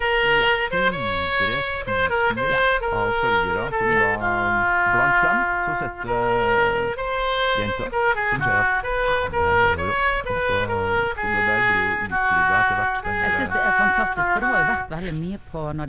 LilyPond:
\new Staff \with { instrumentName = "oboe" } { \time 4/4 \tempo 4 = 129 ais'4. c''8 cis''2 | c''8 ais'8 c''4 ais'2 | a'4 f'2.~ | f'4 ais'2 c''4~ |
c''4 ais'8 gis'8 fis'4 b'4 | ais'4 cis''4 b'4 ais'4 | gis'2 fis'2 | gis'4 fis'4. f'8 fis'4 | }